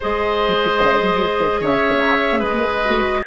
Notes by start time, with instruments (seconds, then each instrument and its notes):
0.00 bassoon G#3, clarinet G#4, oboe C5, flute D#5
1.60 bassoon C#4, oboe C#5, flute E5
2.39 bassoon G#3, oboe B4, flute D#5
2.84 clarinet F#4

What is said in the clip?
Die betreiben wir seit 1948